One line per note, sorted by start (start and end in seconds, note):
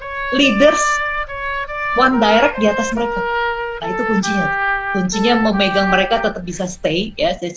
0.00 0.41 C#5
0.41 1.26 D5
1.27 1.68 C#5
1.68 2.10 D5
2.11 2.53 A#4
2.53 2.95 C5
2.95 3.80 A#4
3.82 4.22 A4
4.22 5.07 G4
5.12 5.52 A4
5.52 6.37 G4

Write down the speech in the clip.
leaders one direct di atas mereka, Pak. Nah itu kuncinya. Kuncinya memegang mereka tetap bisa stay ya. Saya